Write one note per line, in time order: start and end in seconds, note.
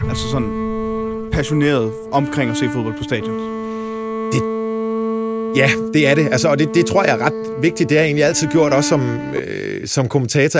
0.00 2.12 A3
2.12 3.19 D4
3.19 8.28 A3
8.29 9.37 D4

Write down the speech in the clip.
Altså sådan passioneret omkring at se fodbold på stadions? Det, ja, det er det. Altså, og det, det tror jeg er ret vigtigt. Det har jeg egentlig altid gjort, også som, øh, som kommentator.